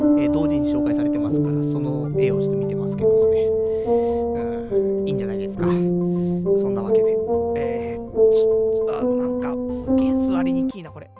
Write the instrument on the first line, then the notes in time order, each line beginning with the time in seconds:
tuba
0.00 D4
1.29 D3
2.13 G3
3.00 A3
3.85 A#3
4.69 G3
5.59 F3
6.44 G3
6.87 A3
7.27 A#3
8.15 A3
9.00 B3
9.86 C4